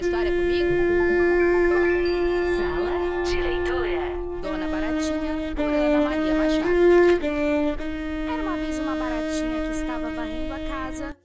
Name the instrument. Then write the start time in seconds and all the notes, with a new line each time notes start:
viola
0.01 F4
4.42 D#4
5.57 D4
6.10 D#4
6.64 F4
7.21 D4
7.78 D#4